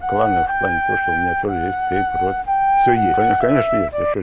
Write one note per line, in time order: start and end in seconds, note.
0.00 0.47 F#5
0.47 1.45 G5
1.46 2.44 F#5
2.45 2.94 G5
2.94 3.41 F#5
3.41 3.90 E5
3.92 4.14 D5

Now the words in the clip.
кланы в плане того, что у меня тоже есть тейп, род. Все есть. Конечно, конечно есть. Я что